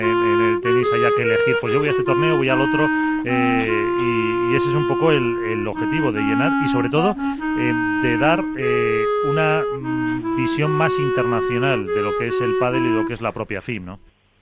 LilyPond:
\new Staff \with { instrumentName = "clarinet" } { \time 4/4 \tempo 4 = 147 f'4. fis'8 gis'4 ais'4 | gis'8 fis'8 f'4 dis'2 | c'4 f'2.~ | f'2 dis'4 cis'4~ |
cis'4 b8 cis'8 dis'2~ | dis'4 gis'2. | dis'4 e'4 fis'2~ | fis'4 gis'4 fis'4 e'4 | }